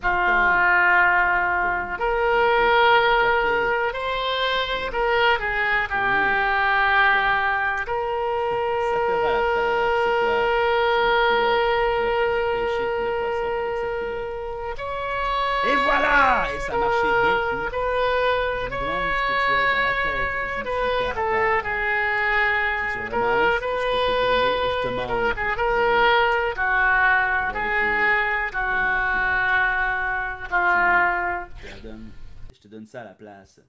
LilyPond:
\new Staff \with { instrumentName = "oboe" } { \time 4/4 \tempo 4 = 61 f'2 ais'2 | c''4 ais'8 gis'8 g'2 | ais'1~ | ais'2. cis''4~ |
cis''4 ais'4 b'4 cis''4~ | cis''4 b'8 a'8 gis'4. ais'8 | b'4. ais'16 gis'16 ais'4 fis'4 | gis'4 fis'2 f'4 | }